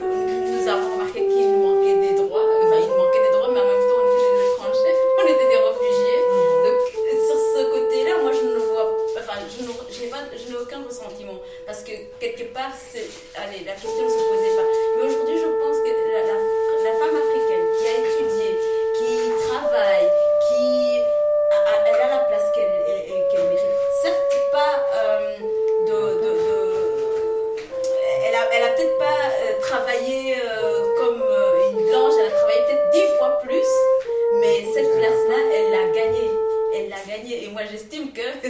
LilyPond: \new Staff \with { instrumentName = "horn" } { \time 4/4 \tempo 4 = 52 fis'4 g'4 a'8 c''8 b'4 | c''4 b'4 a'2 | b'1 | a'1~ |
a'4 d''2. | cis''2 a'2 | c''2~ c''8 ais'8 c''8 a'8 | d''4 c''8 ais'8 a'2 | }